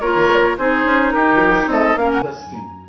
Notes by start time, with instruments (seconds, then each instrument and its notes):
0.00 bassoon A#3, clarinet F4, oboe A#4, flute C#5
0.57 bassoon C4, clarinet D#4, oboe G#4, flute C5
0.84 bassoon C#4
1.11 bassoon D#4, oboe G4, flute A#4
1.66 bassoon C4, oboe A4, flute D#5
1.95 bassoon A#3, clarinet C#4, oboe A#4, flute F5
2.12 flute F#5